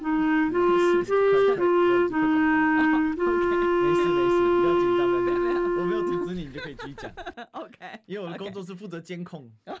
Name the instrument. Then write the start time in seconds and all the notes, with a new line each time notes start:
clarinet
0.00 D#4
0.51 F4
1.07 G4
1.56 F4
2.09 D#4
3.16 F4